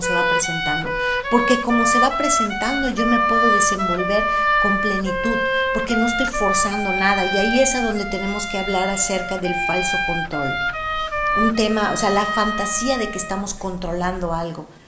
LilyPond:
\new Staff \with { instrumentName = "oboe" } { \time 4/4 \tempo 4 = 143 b'4 fis''4 b'4 cis''4 | d''4 e''4 fis''4 d''4~ | d''4 e''8 d''2~ d''8 | c''2 f''4 d''4 |
g''2. f''4~ | f''2~ f''8 g''4.~ | g''8 f''4 dis''4 d''4 dis''8~ | dis''1 | }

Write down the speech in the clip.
se va presentando. Porque como se va presentando yo me puedo desenvolver con plenitud, porque no estoy forzando nada y ahí es a donde tenemos que hablar acerca del falso control un tema, o sea, la fantasía de que estamos controlando algo.